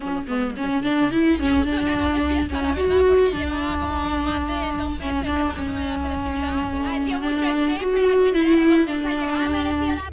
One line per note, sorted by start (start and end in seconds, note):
0.00 0.26 C#4
0.27 0.55 B3
0.57 0.83 C#4
0.83 1.11 D4
1.11 1.39 E4
1.39 1.65 C#4
1.65 2.48 D4
2.50 2.76 C#4
2.76 3.31 F#4
3.31 4.98 D4
5.01 5.25 C#4
5.25 5.53 D4
5.57 7.21 C#4
7.21 7.77 D4
7.81 8.34 F#4
8.34 8.87 E4
8.87 9.98 D4